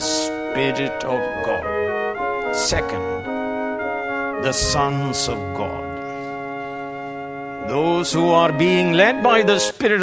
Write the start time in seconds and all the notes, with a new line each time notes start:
0.00 D#4 A#4 F#5
0.53 C#4
1.06 B3 B4 G#5
1.35 A#3 C#5
1.61 G#3 G#4 B4 D#5
1.87 F#4 A#4
2.14 C#4 F4 G#4 F5
2.43 B3 D#4
2.68 A#3 C#4 A#4 F#5
3.22 C4 D#4 G#4
3.78 C#4 F5
4.05 C#4
4.32 G#3 D#5
4.60 C4
4.87 C#3 C#4 F5
7.60 C#4
8.09 C4 D#4 D#5
8.66 G#5
9.19 G#3 C5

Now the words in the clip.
Spirit of God. Second, the sons of God. Those who are being led by the Spirit